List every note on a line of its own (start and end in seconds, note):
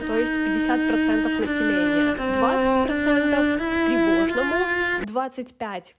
0.00 1.43 D#4
1.45 2.17 D4
2.17 2.87 C4
2.87 3.58 D4
3.58 4.29 E4
4.29 5.00 F4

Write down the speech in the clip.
то есть 50% населения, 20% к тревожному, 25%